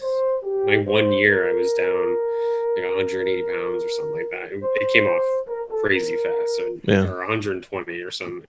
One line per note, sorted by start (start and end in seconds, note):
0.00 0.42 C5
0.42 0.85 G4
0.86 1.28 C5
1.28 4.60 A#4
4.60 5.47 C5
5.47 5.68 A#4
5.69 5.91 A4
5.92 6.78 A#4